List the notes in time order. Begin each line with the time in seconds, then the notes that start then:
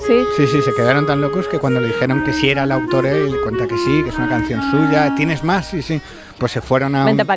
0.00 G#4
1.66 A#4
2.07 D#4
2.49 C#4
2.67 D#4
2.86 F4
3.09 G4
3.28 G#4
3.49 F#4
3.68 F4
4.09 D#4
4.53 C#4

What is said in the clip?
Sí. Sí, sí, se quedaron tan locos que cuando le dijeron que sí era el autor, él cuenta que sí, que es una canción suya. ¿Tienes más? Sí, sí. Pues se fueron a